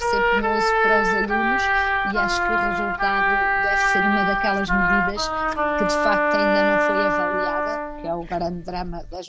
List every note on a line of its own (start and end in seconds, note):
0.00 0.42 A#4
0.42 1.27 A4
1.28 2.14 G4
2.14 2.98 F4
2.98 4.67 G4
4.67 5.10 F4
5.15 5.54 D#4
5.54 8.12 D4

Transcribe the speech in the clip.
ser penoso para os alunos e acho que o resultado deve ser uma daquelas medidas que de facto ainda não foi avaliada, que é o grande drama das